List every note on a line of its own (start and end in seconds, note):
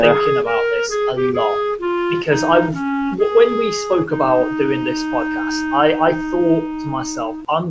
0.01 0.44 G#4
0.44 0.89 A#4
0.89 1.12 G#4
1.14 1.33 G4
1.33 1.78 G#4
1.79 2.24 F4
2.27 2.71 D#4
2.71 3.16 C#4
3.16 4.06 G#4
4.08 7.45 D#4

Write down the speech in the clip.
thinking about this a lot because I've when we spoke about doing this podcast, I I thought to myself, I'm